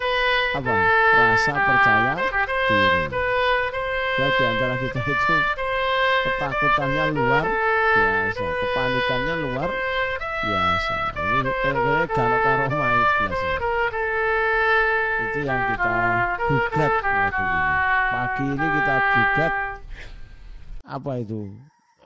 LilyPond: \new Staff \with { instrumentName = "oboe" } { \time 4/4 \tempo 4 = 97 b'4 a'4. g'4 c''16 g'16 | c''4 b'4 c''2 | d''4 c''4. d''8 c''8 ais'8 | a'4. b'2 c''8~ |
c''8 e''4. d''8 c''8 ais'8 a'8~ | a'8 d''4 c''8 ais'8 a'4.~ | a'4 g'8 f'4 ais'8 a'8 g'8 | fis'2 g'2 | }